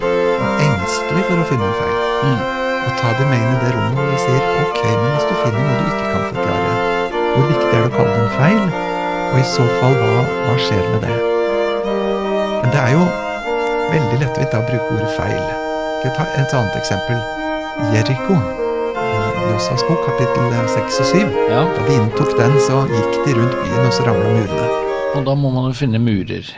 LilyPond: <<
  \new Staff \with { instrumentName = "violin" } { \time 4/4 \tempo 4 = 76 f''2 g''2~ | g''4 f''4 d''4 e''4 | f''4 d''4 e''4 f''4~ | f''2 d''4 dis''4 |
f''2 g''2~ | g''1 | f''8 dis''8 cis''4 c''4 ais'4 | gis'4 cis''2 dis''8 cis''8 | }
  \new Staff \with { instrumentName = "violin" } { \time 4/4 a'8 ais'8 c''4 d''4 c''4~ | c''8 ais'8 a'4 ais'2 | a'4 f'4 ais'2 | a'8 g'8 a'4 f'4 g'4 |
c''4 ais'2.~ | ais'2. c''4~ | c''4. ais'4 gis'4 g'8 | gis'4 f'4 ais'8 gis'8 g'4 | }
  \new Staff \with { instrumentName = "trombone" } { \time 4/4 c'4 f'2. | e'4 f'2 g'4 | c'4 d'8 c'8 ais8 c'8 d'4 | c'8 ais8 c'4 ais4. dis'8~ |
dis'4 d'4 dis'2~ | dis'1 | f'2 dis'8 f'8 ais4 | c'4 cis'8 c'8 ais4 dis'4 | }
  \new Staff \with { instrumentName = "bassoon" } { \time 4/4 f8 g8 a4 ais4 c'4 | c4 f4 ais8 a8 g4 | f4 ais8 a8 g4 f4~ | f2 ais8 gis8 g4 |
gis4 ais4 dis2~ | dis2 dis'8 d'8 c'8 ais8 | a8 f8 ais4 c'8 cis'8 dis'4 | gis4 ais8 gis8 fis8 f8 dis4 | }
>>